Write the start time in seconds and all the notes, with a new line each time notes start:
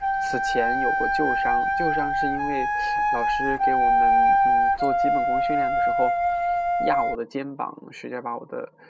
0.00 G5
2.37 G#5
3.58 G5
4.78 F5